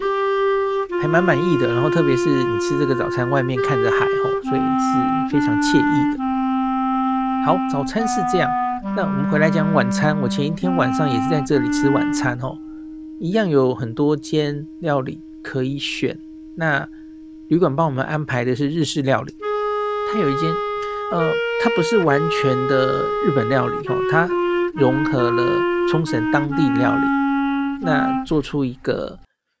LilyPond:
\new Staff \with { instrumentName = "clarinet" } { \time 4/4 \tempo 4 = 68 g'4 f'2. | g'4 c'4 d'4 c'4~ | c'4 b4 g2 | c'4 d'4 dis'2~ |
dis'1~ | dis'2 gis'2 | ais'4 gis'2 fis'8 f'8 | dis'8 f'4 dis'8 cis'4. c'8 | }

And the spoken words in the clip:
还蛮满意的。然后特别是你吃这个早餐，外面看着海哦，所以是非常惬意的。好，早餐是这样。那我们回来讲晚餐，我前一天晚上也是在这里吃晚餐哦。一样有很多间料理可以选。那旅馆帮我们安排的是日式料理，它有一间，呃，它不是完全的日本料理哈，它融合了冲绳当地料理，那做出一个